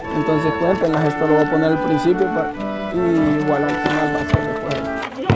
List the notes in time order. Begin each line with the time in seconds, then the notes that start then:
0.00 A3 E4 C#5 A5
0.83 D3 D4 A4 F#5
1.24 D4
1.46 C#4
1.66 B3 B4 G5
2.08 A3 F#4 F#5
2.52 G3 B4 E5
2.94 A3 C#4 A4
3.14 G3
3.38 F#3 D4 F#5
3.60 E3
3.80 D3
4.22 A3 E5
4.62 A2 C#4
4.85 G4